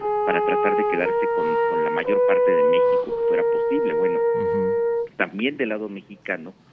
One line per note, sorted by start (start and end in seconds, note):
0.00 1.02 G#4
1.02 2.03 A#4
2.04 3.06 B4
3.08 5.09 A#4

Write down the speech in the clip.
para tratar de quedarse con, con la mayor parte de México que fuera posible. Bueno, también del lado mexicano